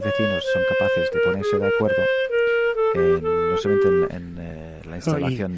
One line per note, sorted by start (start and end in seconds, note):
0.00 0.44 C#5
0.44 1.12 C5
1.12 1.34 A#4
1.39 1.60 G#4
1.60 1.83 A#4
1.84 2.29 C5
2.29 2.75 A#4
2.75 2.95 A4
2.95 3.17 G4
3.21 3.63 A4
3.63 4.09 G4